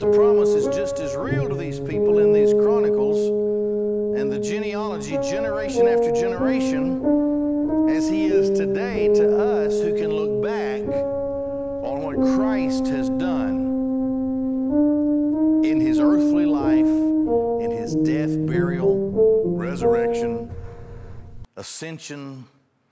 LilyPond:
\new Staff \with { instrumentName = "tuba" } { \time 4/4 \tempo 4 = 94 gis4 cis'4 cis4 gis4~ | gis1 | cis'4 ais4 c'4 d'4 | dis'4 g4 gis2~ |
gis4 cis'2 c'4~ | c'2. d'4 | dis'4 d'4 dis'4 ais4 | dis4 f8 g8 a8 f8 ais4 | }